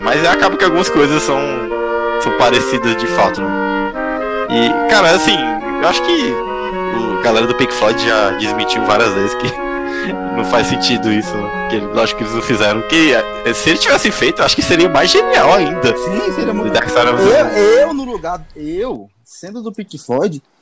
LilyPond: <<
  \new Staff \with { instrumentName = "flute" } { \time 4/4 \tempo 4 = 107 dis''2. d''4 | c''2 ais'4 dis''4 | f''4 g''4 gis''4 ais''4~ | ais''4 gis''2 fis''4 |
gis''2 fis''2 | gis''4 dis''2.~ | dis''2 e''4 fis''4 | e''8 dis''8 cis''8 dis''8 b'2 | }
  \new Staff \with { instrumentName = "oboe" } { \time 4/4 ais'4 c''2 ais'4~ | ais'4 a'4 ais'4 g'8 c''8 | ais'2 cis''4. b'8 | cis''8 ais'8 dis''4 cis''8 b'8 ais'4 |
dis''4 cis''8 gis'8 ais'2 | cis''4 c''2.~ | c''2 cis''2~ | cis''8 b'4 ais'8 fis'4 gis'4 | }
  \new Staff \with { instrumentName = "clarinet" } { \time 4/4 g'2 f'2 | g'4 f'8. dis'16 d'4 dis'8 gis'8 | d'4 dis'4 f'4 fis'4~ | fis'2 f'4 fis'4~ |
fis'4 f'4 cis'2 | gis'1~ | gis'2. fis'4~ | fis'2 dis'2 | }
  \new Staff \with { instrumentName = "bassoon" } { \time 4/4 dis'8 d'8 c'8 ais8 a4 ais4 | dis'8 c'8 f'8 f8 g4 c'4 | ais4 dis'4 cis'8 b8 ais8 gis8 | fis4 b4 cis'4 dis'8 cis'8 |
b4 cis'4 fis2 | f8 fis8 gis2.~ | gis2 cis'4 ais4 | b4 fis4 b4 gis4 | }
>>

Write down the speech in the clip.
Mas acaba que algumas coisas são são parecidas de fato, né? E, cara, assim, eu acho que o galera do Pink Floyd já desmentiu várias vezes que não faz sentido isso, né? Que lógico que eles não fizeram. Que eh, se eles tivessem feito, eu acho que seria mais genial ainda. Sim, seria muito. Eu, eu, no lugar, eu, sendo do Pink Floyd,